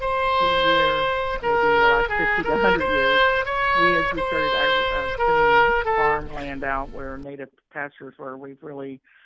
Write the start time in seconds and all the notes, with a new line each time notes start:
0.00 C5
1.42 A#4
2.08 G#4
2.44 A#4
2.79 C5
3.45 C#5
4.16 C5
5.18 A#4
5.84 A4